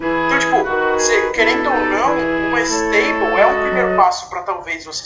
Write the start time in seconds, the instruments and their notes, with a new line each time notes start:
0.00 bassoon E3, clarinet E4, oboe G#4, flute B4
0.64 bassoon D#3, oboe F#4, clarinet F#4
0.97 oboe G#4
1.34 bassoon B2, clarinet E4, oboe A4
1.67 clarinet D#4
2.03 bassoon E3, clarinet E4, oboe G#4
2.68 bassoon A3, oboe A4, flute C#5
3.35 bassoon G#3, clarinet F#4, flute D#5
3.70 bassoon F#3